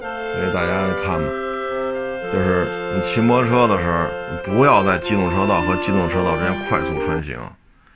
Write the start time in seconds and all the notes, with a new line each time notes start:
0.00 A3 A4 C5 F5
0.55 B3 G4 D5
1.09 C4 C5 E5
1.68 C3
1.93 F5
2.20 F3 A4
4.44 E4 G4 G5
5.00 F4 A5
5.28 E4
5.57 D4 D5
5.84 C4
6.10 A#3 G5
6.38 G3
6.64 C4 E4 G4
6.94 A#3 D4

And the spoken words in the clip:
所以大家看吧，就是你骑摩托车的时候，你不要在机动车道和机动车道之间快速穿行。